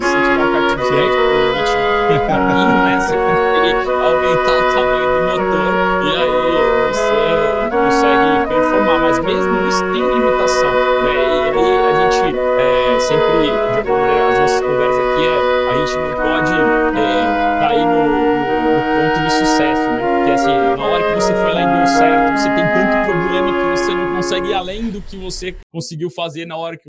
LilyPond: <<
  \new Staff \with { instrumentName = "flute" } { \time 4/4 \tempo 4 = 78 cis''4 dis''4 f''4 fis''4~ | fis''4 dis''2 cis''4 | dis''4 e''4 fis''4 dis''4 | cis''4 dis''4. e''8 fis''4 |
dis''4. e''8 fis''4 dis''4~ | dis''2 f''4. fis''8~ | fis''2 f''4 dis''4 | f''4 dis''4 cis''2 | }
  \new Staff \with { instrumentName = "oboe" } { \time 4/4 gis'8 ais'8 b'2 ais'4 | cis''4 b'2 ais'4 | b'2 cis''4 b'4 | ais'4 b'2 cis''4 |
b'2 cis''4 b'4~ | b'4 fis'4 b'4 ais'4~ | ais'2. c''8 ais'8 | gis'1 | }
  \new Staff \with { instrumentName = "clarinet" } { \time 4/4 f'4 fis'4 gis'4 cis'4 | fis'1~ | fis'4 gis'4 cis'4 dis'8 e'8 | fis'1~ |
fis'4 gis'4 fis'2~ | fis'4 dis'2 d'4 | dis'2 f'8 g'8 gis'4 | cis'4. c'8 f'2 | }
  \new Staff \with { instrumentName = "bassoon" } { \time 4/4 cis'4 b8 ais8 gis4 fis4 | ais4 b2 fis4 | b8 ais8 gis4 ais4 b4 | fis4 b2 ais4 |
b4 ais8 gis8 ais4 b4~ | b4. ais8 gis4 ais4 | dis4 dis'4 cis'4 gis8 fis8 | f8 dis8 gis4 cis2 | }
>>